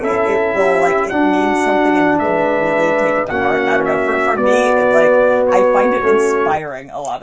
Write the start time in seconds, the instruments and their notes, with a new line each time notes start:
0.00 tuba C#4, trombone E4, horn A4, trumpet E5
0.54 horn G4
1.09 trombone D4, tuba D4, horn F#4, trumpet F#5
2.18 tuba G#3, horn B4, trumpet E5
3.28 tuba A#3, trombone C#4, horn F#4, trumpet F#5
3.84 trumpet E5
4.36 tuba B3, trombone B3, trumpet D5
5.47 trumpet C#5
6.00 tuba A3, trombone C#4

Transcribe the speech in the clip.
It, it will like it means something, and you can really take it to heart. And I don't know for for me, it, like I find it inspiring a lot